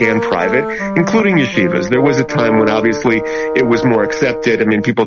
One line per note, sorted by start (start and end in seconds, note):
0.00 0.37 A#3
0.37 0.75 A3
0.78 1.52 G3
1.52 1.90 F3
1.92 2.26 D#3
2.26 3.02 D3
3.04 4.93 D#3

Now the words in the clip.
and private, including yeshivas. There was a time when obviously it was more accepted. I mean, people